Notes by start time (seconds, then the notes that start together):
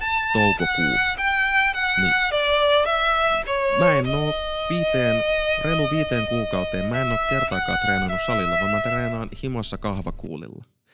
0.00 A5
0.58 F#5
1.17 G5
1.74 F#5
2.31 D5
2.85 E5
3.46 C#5
4.05 D#5
6.93 E5
7.51 F#5
8.08 E5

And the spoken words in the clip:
toukokuu, niin mä en ole viiteen, reilu viiteen kuukauteen, mä en ole kertaakaan treenannut salilla, vaan mä treenaan himossa kahvakuulilla.